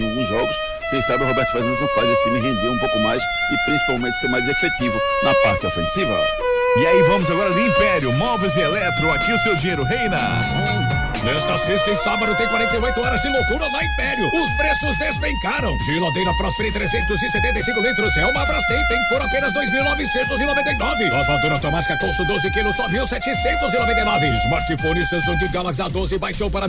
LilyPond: \new Staff \with { instrumentName = "violin" } { \time 4/4 \tempo 4 = 75 dis''4 e''4 cis''4 dis''4 | f''4 fis''4 cis''4 dis''4 | b'4 cis''4 dis''4 f''4 | fis''2 dis''4 f''4 |
fis''4 gis''2 ais''4~ | ais''4 gis''4 fis''4 f''4 | g''4 gis''4 f''4 g''4~ | g''4 f''2 g''4 | }